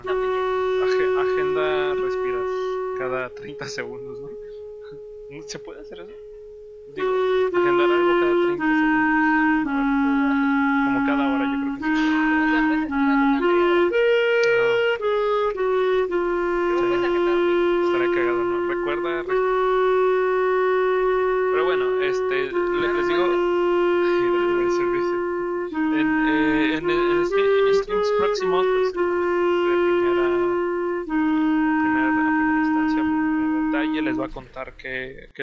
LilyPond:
\new Staff \with { instrumentName = "clarinet" } { \time 4/4 \tempo 4 = 56 fis'2. gis'4~ | gis'2~ gis'8 fis'8 f'4 | dis'4 cis'2 dis'4 | cis'8 f'8 ais'4 gis'8 fis'8 f'4~ |
f'2 fis'2~ | fis'4 f'2. | dis'4 f'8 g'8 gis'8 fis'8 f'4~ | f'4 dis'2. | }